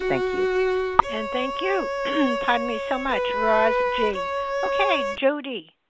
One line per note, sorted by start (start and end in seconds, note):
0.00 1.01 F#4
1.03 3.09 C#5
3.09 4.13 B4
4.13 5.17 C#5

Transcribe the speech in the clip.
Thank you. And thank you, pardon me so much, Roz G. Okay, Jody.